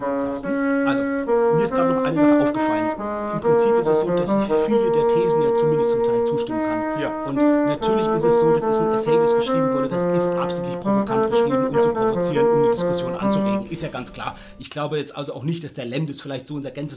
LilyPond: \new Staff \with { instrumentName = "bassoon" } { \time 4/4 \tempo 4 = 141 cis4 cis'2 ais4 | c'4 d'4 dis'4 gis4 | ais4 dis8 f8 g8 dis8 ais4~ | ais2.~ ais16 dis'8.~ |
dis'4~ dis'16 d'4 a4 ais8.~ | ais16 a4 ais4 c'4 f8.~ | f4. g8 a8 ais8 c'8 ais8 | a8 f8 ais4 f4 g4 | }